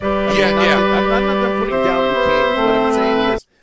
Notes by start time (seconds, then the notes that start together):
0.00 G3 G4 B4 D5
1.69 C4 C5 E5
2.13 B3
2.53 A3 C4
2.93 B4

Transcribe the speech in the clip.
I Yeah, mean, not yeah. That, I'm not not that I'm putting down Duquesne. Is what I'm saying is,